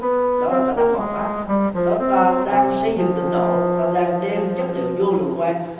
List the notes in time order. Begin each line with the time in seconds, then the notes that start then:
0.00 B3
0.49 C4
0.75 A#3
0.97 G#3
1.47 G3
1.73 F3
1.98 C4
2.48 C3
2.95 F3